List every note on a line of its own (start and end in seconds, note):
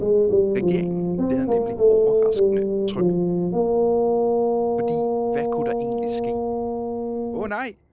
0.00 0.29 G#3
0.30 0.60 G3
0.61 1.18 F3
1.18 1.47 C4
1.47 1.77 A#3
1.77 2.35 A3
2.35 2.94 G3
2.97 3.52 F3
3.52 7.49 A#3